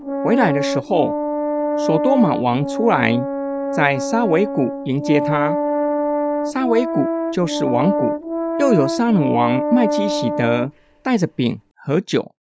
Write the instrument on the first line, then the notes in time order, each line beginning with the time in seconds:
horn
0.00 C#4
0.83 D4
2.49 C#4
4.95 D4
6.55 E4
7.40 D4
8.21 E4
9.07 D4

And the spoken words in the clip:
回来的时候，索多玛王出来，在沙维谷迎接他。沙维谷就是王谷。又有沙冷王麦基喜德带着饼和酒